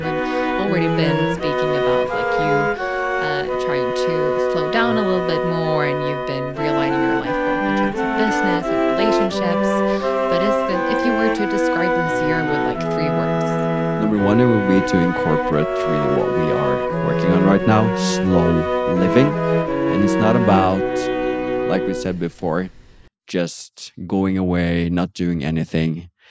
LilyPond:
<<
  \new Staff \with { instrumentName = "clarinet" } { \time 4/4 \tempo 4 = 87 b'4. cis''8 dis''4 f''4 | fis''4 dis''2.~ | dis''4. e''8 fis''8 g''4 fis''8~ | fis''8 e''4 d''4 e''4 g''8~ |
g''8 fis''2 e''4.~ | e''8 fis''2 e''4 dis''8~ | dis''8 cis''2 dis''4 e''8 | dis''8 cis''4. b'2 | }
  \new Staff \with { instrumentName = "saxophone" } { \time 4/4 fis'4 gis'8 ais'8 b'2 | cis''4 b'2.~ | b'4. a'4 b'4 a'8~ | a'8 g'8 a'8 b'4 c''4.~ |
c''8 b'4. a'8 gis'4.~ | gis'8 b'2 cis''4 b'8~ | b'4. ais'4 b'4.~ | b'4 ais'4 fis'2 | }
  \new Staff \with { instrumentName = "viola" } { \time 4/4 dis'4 e'4 fis'4 gis'4 | fis'1~ | fis'4. e'4 d'4 c'8 | d'8 e'8 f'8 g'2 e'8~ |
e'4. dis'4 b4.~ | b8 dis'2 fis'4.~ | fis'8 gis'4 fis'2 e'8 | gis'8 e'4 fis'16 e'16 dis'2 | }
  \new Staff \with { instrumentName = "cello" } { \time 4/4 b4 e4 b4 ais8 gis8 | ais4 b2.~ | b4. c'4 b8 g8 a8 | b8 c'4 g4 c'4 b8 |
a8 b4 b,4 e4.~ | e8 b,4 b4 ais4 b8~ | b8 e4 fis4 b4 gis8 | e8 cis8 fis4 b,2 | }
>>